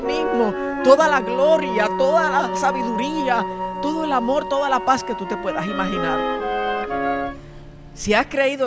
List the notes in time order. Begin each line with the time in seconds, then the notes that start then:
0.00 A#3 F#4 C#5 F#5
0.51 C#4 G#5
0.77 F4
0.97 F#3 F#4 A#5
4.50 F#4
5.23 F4
5.46 D#4 D#5
5.67 C#4
5.88 C4 G#4
5.95 G#5
6.38 G#3 C5 F#5
6.86 C#4 C#5 F5